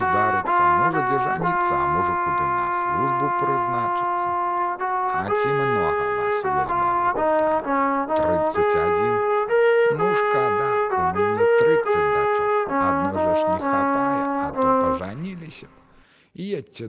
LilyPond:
\new Staff \with { instrumentName = "trombone" } { \time 4/4 \tempo 4 = 128 fis'4 f'4 fis'4 f'4~ | f'1~ | f'2~ f'16 fis'4 gis'8.~ | gis'4.~ gis'16 fis'8 f'4 dis'8.~ |
dis'16 cis'4 dis'4 gis'4.~ gis'16~ | gis'16 ais'4 gis'2 fis'8 gis'16~ | gis'16 ais'4 gis'4.~ gis'16 cis'4 | dis'4 cis'2 c'4 | }